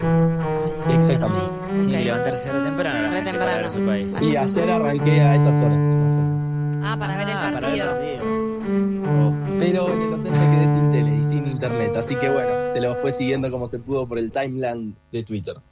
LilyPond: \new Staff \with { instrumentName = "double bass" } { \time 4/4 \tempo 4 = 144 e4 dis4 e4 fis4 | g4 b4 cis'4 d'4 | b4 g4 a8 g8 a4 | d1~ |
d4.~ d16 d'8 cis'8 b4 a16~ | a8. g4 d4 g4 a16~ | a8. d2.~ d16 | ais4 b2. | }